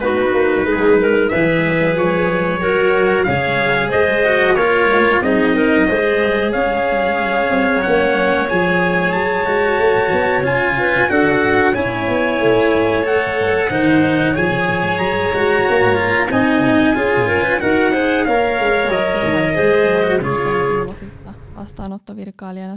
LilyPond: <<
  \new Staff \with { instrumentName = "trumpet" } { \time 4/4 \tempo 4 = 92 b'2 e''4 cis''4~ | cis''4 f''4 dis''4 cis''4 | dis''2 f''2 | fis''4 gis''4 a''2 |
gis''4 fis''4 gis''2 | fis''2 gis''4 ais''4~ | ais''4 gis''2 fis''4 | f''4 dis''2 cis''4 | }
  \new Staff \with { instrumentName = "clarinet" } { \time 4/4 fis'4 gis'8 ais'8 b'2 | ais'4 cis''4 c''4 ais'4 | gis'8 ais'8 c''4 cis''2~ | cis''1~ |
cis''8 b'8 a'4 cis''2~ | cis''4 c''4 cis''2~ | cis''4 dis''4 gis'8 ais'16 b'16 ais'8 c''8 | cis''2 c''4 gis'4 | }
  \new Staff \with { instrumentName = "cello" } { \time 4/4 dis'2 gis'2 | fis'4 gis'4. fis'8 f'4 | dis'4 gis'2. | cis'4 gis'4. fis'4. |
f'4 fis'4 e'2 | a'4 dis'4 gis'4. fis'8~ | fis'8 f'8 dis'4 f'4 fis'8 gis'8 | ais'2 gis'8. fis'16 f'4 | }
  \new Staff \with { instrumentName = "tuba" } { \time 4/4 b8 ais8 gis4 e4 f4 | fis4 cis4 gis4 ais4 | c'4 gis4 cis'4. c'8 | ais4 f4 fis8 gis8 a8 b8 |
cis'4 d'4 cis'8 b8 a4~ | a4 dis4 f4 fis8 gis8 | ais4 c'4 cis'4 dis'4 | ais8 gis8 fis8 dis8 gis4 cis4 | }
>>